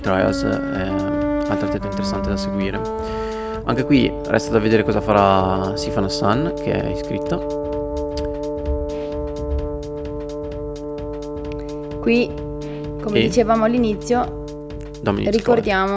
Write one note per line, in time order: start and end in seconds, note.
0.00 0.87 C#4
0.87 1.78 D4
1.79 2.70 G3
2.70 3.61 A3
3.62 15.44 D3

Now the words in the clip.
trials, è altra atleta interessante da seguire. Anche qui resta da vedere cosa farà Sifan Hassan, che è iscritta. Qui, come Sì. dicevamo all'inizio, Dominic ricordiamo